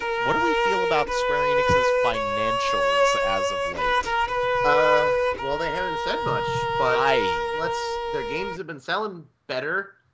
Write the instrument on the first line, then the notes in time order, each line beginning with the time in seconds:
violin
0.00 A#4
1.07 B4
2.13 C#5
3.76 B4
4.04 A#4
4.28 B4
5.37 A#4